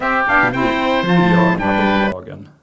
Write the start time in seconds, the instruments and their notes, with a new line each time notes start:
0.00 cello C4, saxophone C4, oboe G4, trumpet E5
0.26 cello B3, saxophone D4, trumpet F5
0.51 cello C4, saxophone E4, oboe C5, trumpet G5
1.03 cello F3, saxophone F4, trumpet A5
1.32 saxophone E4
1.57 cello G3, saxophone D4, oboe B4, trumpet G5